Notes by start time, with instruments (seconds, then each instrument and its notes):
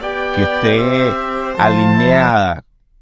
0.00 cello B3, trombone G4, violin D5, oboe G5
0.76 cello C4, violin C5, oboe E5
1.56 cello F3, trombone F4, oboe A5
1.93 trombone E4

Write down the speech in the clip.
que esté alineada